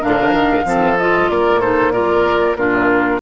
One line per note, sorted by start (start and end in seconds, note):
0.00 0.32 D3
0.00 0.64 D4
0.00 0.64 A#4
0.00 0.97 F5
0.32 0.64 D#3
0.64 1.28 F3
0.64 0.96 C4
0.64 1.31 A4
0.97 1.61 F4
0.97 1.29 D#5
1.29 2.55 A#3
1.29 1.60 A#4
1.29 1.60 D5
1.60 1.92 D#4
1.60 1.92 A4
1.60 1.91 C5
1.91 2.56 F4
1.91 2.57 A#4
1.91 2.55 D5
2.55 3.19 A#2
2.55 3.19 D4
2.55 3.19 F4
2.55 3.19 A#4